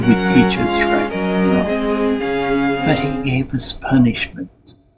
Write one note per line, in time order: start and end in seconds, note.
0.00 0.55 F#3
0.00 1.64 C#4
0.00 0.55 A#4
0.00 0.55 F#5
0.55 1.10 G#3
0.55 1.09 F4
0.55 1.10 F5
1.09 1.65 F#3
1.09 1.63 A#4
1.09 2.19 D#5
1.64 2.19 G#3
1.64 2.19 C4
1.64 3.28 G#4
2.19 3.32 C#3
2.19 2.74 C#4
2.19 3.28 F5
2.78 3.33 C4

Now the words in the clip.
would teach us right from wrong. But he gave us punishment